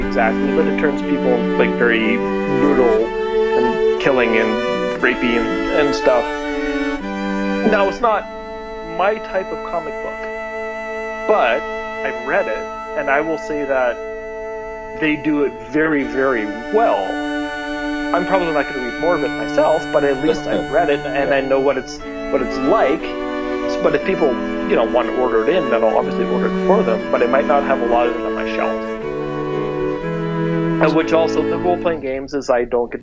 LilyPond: <<
  \new Staff \with { instrumentName = "violin" } { \time 4/4 \tempo 4 = 60 g'4 a'4 b'4 a'4 | d''4 e''4 fis''4 g''4 | e''1~ | e''1 |
fis''1~ | fis''2 e''4 d''4~ | d''4 cis''4 d''2 | cis''4 b'2 a'4 | }
  \new Staff \with { instrumentName = "violin" } { \time 4/4 d'2 g'4 a'4 | b'4 a'2 b'4 | a'1~ | a'1~ |
a'1~ | a'2~ a'8 g'8 fis'4 | e'2 fis'4 e'4~ | e'4 fis'4 e'2 | }
  \new Staff \with { instrumentName = "viola" } { \time 4/4 b4 d'4. e'8 fis'4~ | fis'4 e'4 d'8 cis'8 d'4 | cis'1~ | cis'1 |
d'1~ | d'2 cis'4 d'4 | b4 a2 b4 | a4. gis16 fis16 gis4 cis'4 | }
  \new Staff \with { instrumentName = "cello" } { \time 4/4 g4 fis4 g4 a4 | b4 cis'4 d'4 g4 | a1~ | a1 |
d'2. d4~ | d2 a4 b4 | gis4 a4 fis4 gis4 | a4 d4 e4 a,4 | }
>>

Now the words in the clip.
exactly, but it turns people like very brutal and killing and rapey and, and stuff. Now it's not my type of comic book, but I've read it, and I will say that they do it very, very well. I'm probably not going to read more of it myself, but at least I've read it and Yeah. I know what it's what it's like. But if people, you know, want to order it in, then I'll obviously order it for them. But I might not have a lot of it on my shelf. And which also the role playing games is I don't get